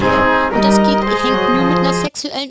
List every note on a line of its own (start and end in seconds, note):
0.00 0.52 G#3
0.00 0.53 C4
0.00 0.50 D#4
0.00 0.52 G#4
0.50 1.05 G3
0.50 1.05 D#4
0.50 1.01 A#4
0.50 2.07 D#5
1.01 1.31 G#3
1.01 2.07 G#4
1.01 2.06 C5
1.31 1.56 F#3
1.56 2.07 F3